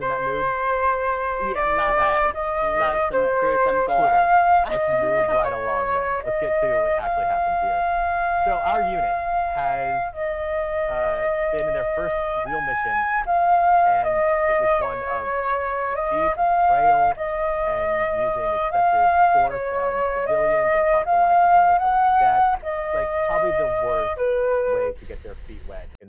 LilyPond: \new Staff \with { instrumentName = "flute" } { \time 4/4 \tempo 4 = 77 c''2 d''4 dis''4 | c''4 f''4 dis''4 cis''4 | dis''4 f''2.~ | f''4 dis''2. |
gis''4 f''4 dis''4 cis''4~ | cis''8 dis''8 f''4 dis''2 | f''4 cis''4 dis''4 f''4 | fis''4 dis''2 b'4 | }